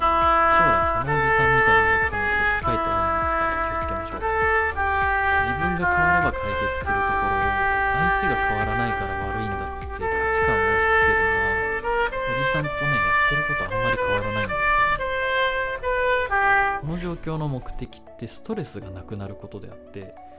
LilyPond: \new Staff \with { instrumentName = "oboe" } { \time 4/4 \tempo 4 = 114 e'2 a'2 | gis'4 e'2. | a'4 g'2 f'4 | c''4 g'2.~ |
g'2. a'4~ | a'2~ a'8 ais'8 c''4 | d''2 c''8 b'8 c''8 d''8~ | d''8 c''4. b'4 g'4 | }